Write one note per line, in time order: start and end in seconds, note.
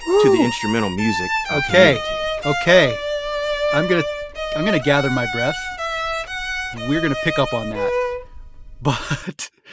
0.00 0.97 A#5
0.97 1.45 A5
1.45 1.69 G5
1.69 1.91 F5
1.91 2.40 D#5
2.42 2.65 F5
2.65 2.87 D#5
2.87 4.32 D5
4.35 4.82 D#5
4.82 5.77 F#5
5.77 6.26 E5
6.27 6.75 F#5
6.77 7.74 D#5
7.74 8.23 B4